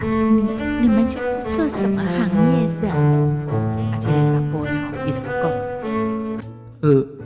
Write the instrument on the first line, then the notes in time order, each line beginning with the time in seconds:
double bass
0.01 A3
0.59 D4
0.87 C4
1.16 B3
1.44 A3
1.75 G3
2.04 F3
2.33 E3
2.92 D3
3.50 A2
4.05 D3
4.64 D4
4.95 C4
5.25 B3
5.82 A3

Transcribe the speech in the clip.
你你们家是做什么行业的？” 啊，这个杂 boy 哈，伊得甲讲啊，呃，